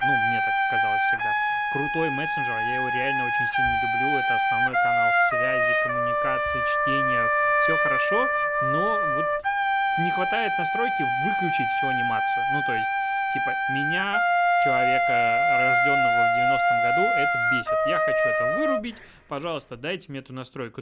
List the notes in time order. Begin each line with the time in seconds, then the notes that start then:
0.00 G5
1.19 G#5
3.52 G5
4.72 F5
5.31 D#5
5.88 D5
9.43 G5
14.12 F5
17.66 D#5